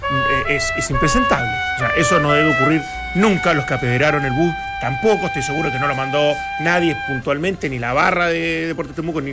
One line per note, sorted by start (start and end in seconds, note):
0.02 0.44 C#5
0.44 0.89 E5
0.92 1.36 C#5
1.36 1.80 F#5
1.80 2.25 D5
2.27 2.70 E5
2.70 4.06 F#5
4.07 7.23 G5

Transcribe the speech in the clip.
es, es, impresentable. O sea, eso no debe ocurrir nunca. Los que apederaron el bus tampoco. Estoy seguro que no lo mandó nadie puntualmente, ni la barra de Deportes Temuco, ni